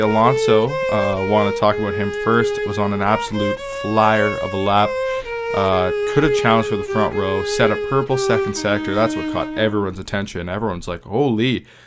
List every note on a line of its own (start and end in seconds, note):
0.00 0.23 A#4
0.23 0.67 A4
0.67 1.15 C5
1.15 1.62 A#4
1.69 3.06 G#4
3.06 3.29 A#4
3.33 3.57 C5
3.57 4.75 C#5
4.75 5.23 C5
5.23 5.71 A#4
5.71 6.87 G#4
6.87 7.11 G4
7.11 8.07 G#4
8.09 8.55 G4
8.55 9.98 D#4